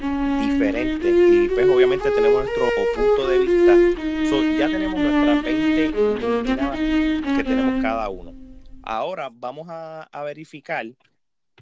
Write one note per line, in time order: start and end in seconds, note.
0.00 0.74 C#4
0.75 1.00 D#4
1.01 1.48 F4
1.48 1.98 F#4
2.00 2.47 G#4
2.47 2.95 A#4
2.95 3.20 G#4
3.22 3.46 F#4
3.46 3.95 F4
3.97 4.95 D#4
4.95 5.43 D4
5.43 5.92 D#4
5.93 6.18 G#3
6.21 6.45 A#3
6.45 6.57 C4
6.57 6.70 C#4
6.73 7.22 D#4
7.23 7.44 C#4
7.44 7.94 C4